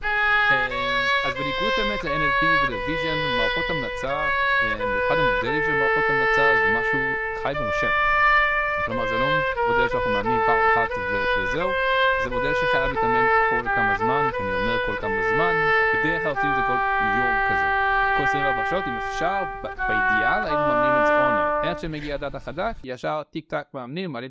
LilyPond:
\new Staff \with { instrumentName = "oboe" } { \time 4/4 \tempo 4 = 88 gis'4 cis''4 c''4 cis''4 | b'2 cis''4 b'4 | a'2. d''4~ | d''4 c''4 ais'8 b'8 a'4 |
b'4 c''4 b'4 a'4 | g'8 a'8 b'4 a'2 | g'1~ | g'4 fis'4 d'2 | }